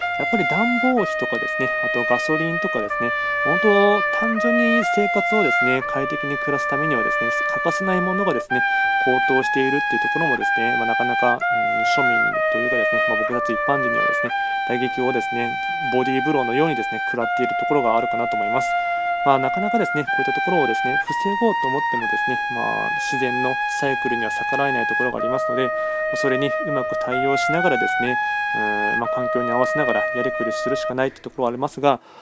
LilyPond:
\new Staff \with { instrumentName = "trumpet" } { \time 4/4 \tempo 4 = 62 f''4 dis''2 d''4~ | d''8 dis''8 f''4 d''2~ | d''8. g''4 gis''4 g''4 f''16~ | f''8. dis''4 d''4 g''4~ g''16~ |
g''4.~ g''16 f''2~ f''16~ | f''8. g''4 ais''4 gis''4~ gis''16~ | gis''2 dis''2 | f''8 fis''8 gis''4 dis''2 | }